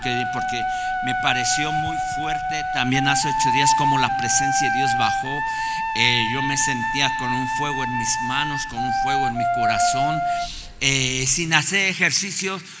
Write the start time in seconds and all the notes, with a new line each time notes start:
0.00 F#5
2.91 G5
3.21 A5
4.07 G5
5.23 A5
8.75 G5
9.33 F5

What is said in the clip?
que, porque me pareció muy fuerte también hace ocho días como la presencia de Dios bajó. Yo me sentía con un fuego en mis manos, con un fuego en mi corazón. Sin hacer ejercicios